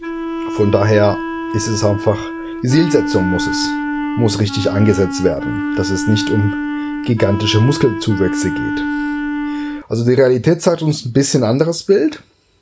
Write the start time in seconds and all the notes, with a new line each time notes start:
0.00 E4
2.67 D4
4.45 C#4
5.36 D4
7.15 E4
8.06 D4